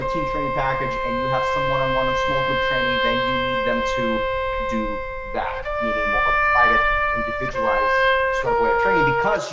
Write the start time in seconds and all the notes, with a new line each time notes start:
0.00 C5
5.64 D5
7.53 C5
8.45 A#4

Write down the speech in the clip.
of a team training package and you have some one-on-one and small group training, then you need them to do that, meaning more of a private, individualized sort of way of training because